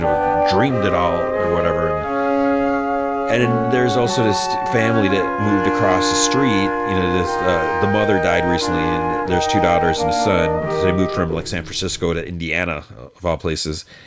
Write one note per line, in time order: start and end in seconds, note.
0.00 0.69 B3
0.00 0.67 D4
0.00 0.68 D5
0.00 0.69 G5
0.68 1.37 C4
0.68 1.33 G4
0.68 2.04 C5
0.68 2.03 D#5
1.33 2.03 G#3
1.33 3.36 G#4
2.03 3.38 C#4
2.03 5.24 C#5
2.03 3.38 F5
3.38 3.71 A3
3.38 4.06 C#4
3.38 4.07 F#5
3.72 4.05 G#3
4.05 4.72 F#3
4.05 5.06 F#4
4.05 4.75 A5
4.74 5.38 C#4
4.74 7.25 G#5
5.06 7.93 F4
5.24 5.41 B4
5.38 7.23 D4
5.38 11.31 A#4
7.25 8.60 D#4
7.25 8.60 G5
7.96 8.60 D#4
8.60 9.27 D4
8.60 9.28 F4
8.60 9.29 G#5
9.28 9.95 D#4
9.28 9.96 D#4
9.28 9.97 G5
9.95 10.62 A#3
9.95 10.63 D4
9.95 10.29 F5
10.29 11.30 D#5
10.62 11.30 D#3
10.62 11.31 G4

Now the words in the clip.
know, dreamed it all or whatever." And and there's also this family that moved across the street. You know, this uh, the mother died recently, and there's two daughters and a son. So they moved from like San Francisco to Indiana, of all places.